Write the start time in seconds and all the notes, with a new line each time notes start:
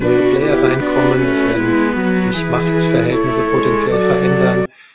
0.00 B2 D4 F#4 B4
0.40 E4 G4
0.78 B3 D4 F#4
1.16 A3 C#4
1.53 G#3 B3 E4
1.92 F#3 F#4
2.32 E3 E4 G#4
3.10 A3 A4 C#5
3.50 G#3
3.88 F#3 F#4 D5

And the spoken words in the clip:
neue Player reinkommen, es werden sich Machtverhältnisse potenziell verändern